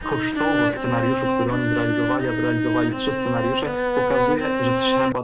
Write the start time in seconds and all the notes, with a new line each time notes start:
0.02 D#4
0.35 D4
0.75 C4
1.50 D4
2.20 D#4
2.92 C4
3.66 B3
4.39 C4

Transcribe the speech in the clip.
kosztowo scenariuszu, który oni zrealizowali, a zrealizowali trzy scenariusze, pokazuje, że trzeba